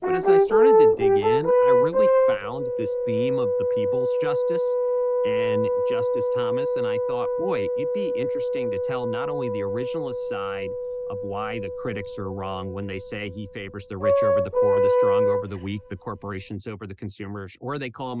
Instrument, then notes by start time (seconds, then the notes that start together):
horn
0.02 F#4
0.24 G4
0.50 A4
0.99 G4
1.22 A4
1.44 B4
1.92 C5
2.41 B4
14.00 C#5
14.52 B4